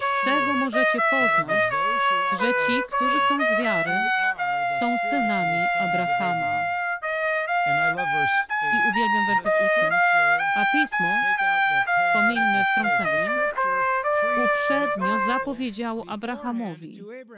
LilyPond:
\new Staff \with { instrumentName = "trumpet" } { \time 4/4 \tempo 4 = 124 cis''4. dis''8 e''4 dis''8 cis''8~ | cis''4 b'4 cis''4 dis''8 e''8 | fis''4 f''2.~ | f''2~ f''8 dis''4 f''8~ |
f''8 g''4 gis''4 ais''4 dis''8~ | dis''8 f''4 g''4 gis''4 g''8~ | g''8 f''4 g''4 f''8 dis''8 d''8 | c''4 d''2 c''4 | }